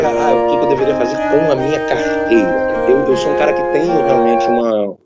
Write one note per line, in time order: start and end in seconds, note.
0.00 0.79 A#3
0.00 0.77 F4
0.00 0.78 D5
0.00 0.78 A#5
0.78 1.16 C4
0.78 3.08 D#4
0.78 1.55 D#5
0.78 1.55 G#5
1.16 1.55 D4
1.55 1.96 D#4
1.55 2.31 A#4
1.55 3.08 G5
1.96 2.32 D4
2.31 2.70 C4
2.31 3.85 C5
2.73 3.10 A#3
3.08 3.87 G#3
3.08 4.61 F4
3.08 3.85 G#5
3.85 4.61 A#3
3.85 4.61 C#5
3.85 4.61 G5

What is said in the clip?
ah, o que eu deveria fazer com a minha carreira. Eu, eu sou um cara que tenho realmente uma.